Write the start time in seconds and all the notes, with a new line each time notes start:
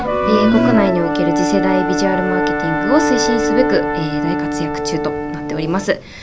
0.00 B3 F#4 D5
0.07 B4
0.50 C#4 E4 E5
0.73 A4
0.93 D4 F#5
1.83 D3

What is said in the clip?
えー国内における次世代ビジュアルマーケティングを推進すべく、えー大活躍中となっております。